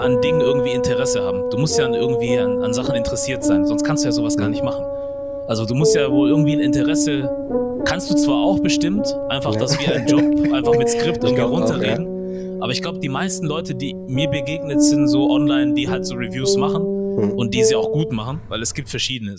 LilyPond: \new Staff \with { instrumentName = "tuba" } { \time 4/4 \tempo 4 = 106 b2. ais4 | b4 cis'4 d'2 | cis'2~ cis'16 a8 d'4~ d'16~ | d'8. cis'8 b8 cis'8 d'4. cis'16~ |
cis'4.~ cis'16 d'4 ais4 b16~ | b8. fis2.~ fis16~ | fis4 cis'4 d'2 | fis4 g2 a4 | }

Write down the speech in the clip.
an Dingen irgendwie Interesse haben. Du musst ja an irgendwie an, an Sachen interessiert sein, sonst kannst du ja sowas mhm. gar nicht machen. Also du musst ja wohl irgendwie ein Interesse, kannst du zwar auch bestimmt, einfach ja. das wie ein Job, einfach mit Skript irgendwie runterreden. Auch, ja. Aber ich glaube, die meisten Leute, die mir begegnet sind, so online, die halt so Reviews machen hm. und die sie auch gut machen, weil es gibt verschiedene.